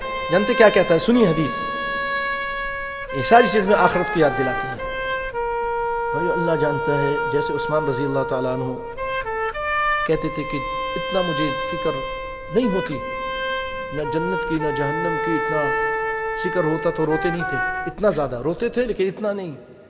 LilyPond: \new Staff \with { instrumentName = "oboe" } { \time 4/4 \tempo 4 = 107 c''2 cis''2~ | cis''4. c''4 ais'8 gis'8 g'8~ | g'8 c''4 ais'2~ ais'8~ | ais'1 |
c''8 a'8 d''4 c''2~ | c''2~ c''8 b'8 c''4~ | c''4 ais'4 a'2~ | a'2~ a'8 g'8 fis'4 | }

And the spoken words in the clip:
جانتے کیا کہتا ہے؟ سنی حدیث۔ یہ ساری چیز میں آخرت کی یاد دلاتی ہیں۔ بھائی اللہ جانتا ہے، جیسے عثمان رضی اللہ تعالیٰ عنہ کہتے تھے کہ اتنا مجھے فکر نہیں ہوتی۔ نہ جنت کی، نہ جہنم کی، اتنا ذکر ہوتا تو روتے نہیں تھے۔ اتنا زیادہ، روتے تھے لیکن اتنا نہیں۔